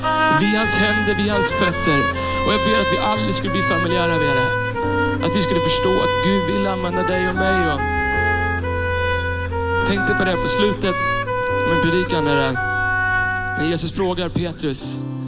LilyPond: \new Staff \with { instrumentName = "oboe" } { \time 4/4 \tempo 4 = 139 dis'4 gis'2 ais'8 c''8 | cis''4 c''2. | cis''4 b'2 ais'4 | b'1 |
a'8 gis'8 fis'4 gis'2 | b'2 ais'4 fis'4 | b'4 cis''4 b'2 | ais'4 fis'2. | }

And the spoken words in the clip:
Vi är hans händer, vi är hans fötter. Och jag ber att vi aldrig skulle bli familjära med det. Att vi skulle förstå att Gud vill använda dig och mig. Och tänkte på det på slutet av min predikan när, när Jesus frågar Petrus